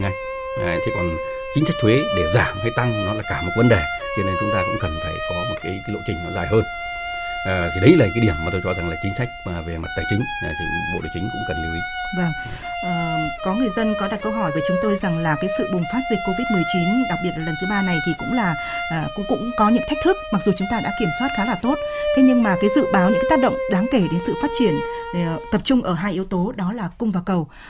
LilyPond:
\new Staff \with { instrumentName = "violin" } { \time 4/4 \tempo 4 = 75 c''2 d''4 dis''4 | f''4 cis''4 dis''4 f''4~ | f''1~ | f''16 fis''8 gis''4 fis''2 f''16~ |
f''8. dis''4 cis''4 dis''4 f''16~ | f''4.~ f''16 fis''4 f''4 dis''16~ | dis''4.~ dis''16 f''4~ f''16 d''4 | c''2 ais'2 | }